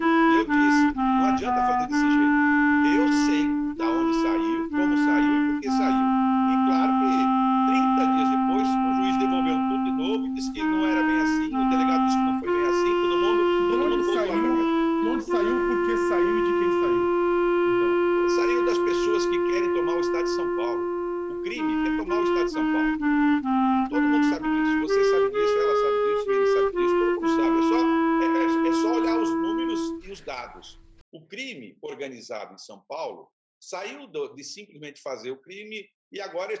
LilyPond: \new Staff \with { instrumentName = "clarinet" } { \time 4/4 \tempo 4 = 64 e'8 d'8 c'8 b8 d'2 | e'4 d'4 c'2~ | c'2.~ c'16 dis'8.~ | dis'16 c'4 f'2 e'8.~ |
e'16 f'2.~ f'8.~ | f'2. dis'8 f'8 | dis'8 d'8 c'8 d'8 dis'8 g'8 gis'4 | g'8 f'8 e'2. | }